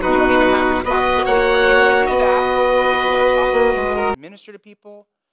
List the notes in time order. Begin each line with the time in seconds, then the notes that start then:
0.00 B2 D#4 F#4 B4
0.84 B3 F#4 B4 D#5
1.25 A#3 C#5 F#5
2.06 B3 B4 D#5
3.52 A#3
3.75 G#3
3.95 A#4